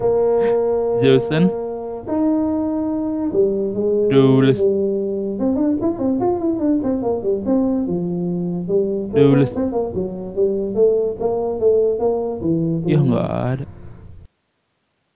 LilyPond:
\new Staff \with { instrumentName = "tuba" } { \time 4/4 \tempo 4 = 145 ais1~ | ais4 dis'2. | g4 gis2 g4~ | g4 c'8 d'8 e'8 c'8 f'8 e'8 |
d'8 c'8 ais8 g8 c'4 f4~ | f4 g4 a8 b8 c'8 ais8 | fis4 g4 a4 ais4 | a4 ais4 e4 f4 | }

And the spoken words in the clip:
Johnson. Dowless. Dowless. Ya nggak ada.